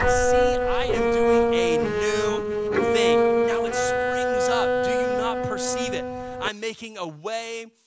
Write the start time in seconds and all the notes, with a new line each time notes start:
0.00 B3
0.95 A#3
1.83 G#3
2.77 A#3
3.70 B3